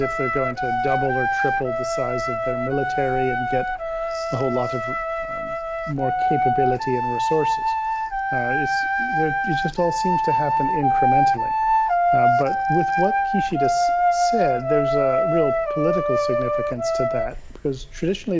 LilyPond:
\new Staff \with { instrumentName = "flute" } { \time 4/4 \tempo 4 = 111 e''4 fis''4 g''4 e''4~ | e''4 fis''2 e''4~ | e''2. fis''4~ | fis''8 a''2~ a''8 g''4~ |
g''2 a''2 | g''4 a''4 f''4 g''4~ | g''4 f''2 e''4~ | e''4 d''2 e''4 | }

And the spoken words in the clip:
if they're going to double or triple the size of their military and get a whole lot of um, more capability and resources. Uh, it's, it just all seems to happen incrementally. Uh, but with what Kishida said, there's a real political significance to that because traditionally